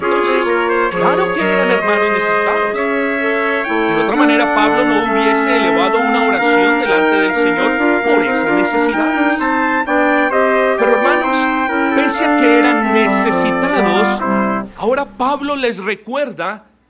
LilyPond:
<<
  \new Staff \with { instrumentName = "trumpet" } { \time 4/4 \tempo 4 = 131 cis''2. dis''4~ | dis''2 e''2 | g''4 fis''2 e''4~ | e''4 f''2 g''4 |
f''2.~ f''8 g''8~ | g''8 a''4 g''4 dis''4 g''8~ | g''2~ g''8 f''4. | e''4 d''2 c''4 | }
  \new Staff \with { instrumentName = "trumpet" } { \time 4/4 gis'4 ais'8 c''8 cis''2 | c''2 cis''2~ | cis''4 a'2.~ | a'2 ais'2~ |
ais'1~ | ais'8 c''4 d''4 c''4 d''8~ | d''8 c''4 ais'8 a'2~ | a'2 g'8 f'8 e'4 | }
  \new Staff \with { instrumentName = "clarinet" } { \time 4/4 f'2 gis'4 ais'4 | gis'2. a'4 | e'4 d'2 cis'4~ | cis'4 c'4 d'4 dis'4 |
d'8 dis'8 f'8 d'8 dis'8 f'8 d'8 dis'8~ | dis'4. d'4 g'4. | f'8 dis'4 e'4 d'4. | c'2 b4 g4 | }
  \new Staff \with { instrumentName = "bassoon" } { \time 4/4 cis'8 c'8 ais4 f4 fis4 | gis2 cis'2 | a4 d'4 d4 a4~ | a2 ais4 dis4 |
ais8 c'8 d'8 ais8 c'8 d'8 ais8 dis'8 | d'8 c'4 b4 c'4 b8~ | b8 c'4 cis'4 d'4. | a8 g8 f4 g4 c4 | }
>>